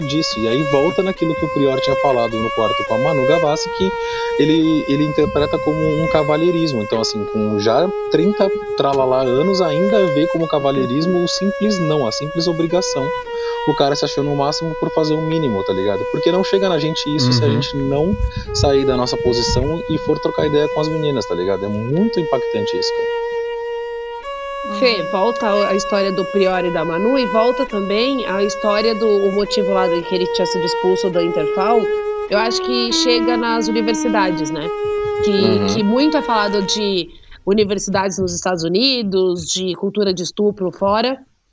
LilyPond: \new Staff \with { instrumentName = "violin" } { \time 4/4 \tempo 4 = 52 cis''4 c''4 cis''8 c''8 ais'4 | c''2 gis'2 | c''4 cis''2 b'8 ais'8 | b'1 |
gis'8 ais'8 b'2 ais'4~ | ais'4 cis''2 b'4 | cis''4. b'8 ais'4 gis'4 | fis'8 e'8 dis'4 gis'4 ais'4 | }